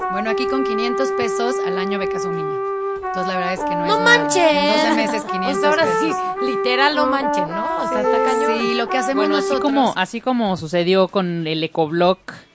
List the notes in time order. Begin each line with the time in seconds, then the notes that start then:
0.00 F#4
0.26 G4
3.02 F#4
3.59 D4
5.26 F#4
5.53 G4
5.82 A4
6.08 F#4
6.35 G4
6.92 C4
7.21 D4
7.49 E4
8.02 A4
8.59 G4
8.88 F#4
9.14 G4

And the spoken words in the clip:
Bueno, aquí con 500 pesos al año becas a un niño. Entonces, la verdad es que no, ¡No es nada. manchen! En 12 meses, 500 O sea, ahora pesos. sí, literal no manchen, ¿no? O sea, está cañón. Sí, lo que hacemos Bueno, nosotros... así como, así como sucedió con el ecoblock